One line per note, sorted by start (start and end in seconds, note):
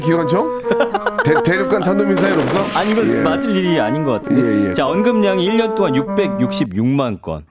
0.00 0.61 B3
0.63 0.90 A#3
0.90 1.20 G#3
1.21 1.52 A#3
1.52 1.82 C4
1.82 2.43 C#4
2.46 3.03 G#3
3.03 3.62 C#4
3.62 4.22 D#4
4.22 4.82 C#4
4.83 5.44 B3
5.44 6.05 A3
6.05 6.66 G3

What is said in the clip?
기관총? 대, 대륙간 탄도미사일 없어? 아니 이거 예. 맞을 일이 아닌 것 같은데. 예, 예. 자 언급량이 1년 동안 666만 건.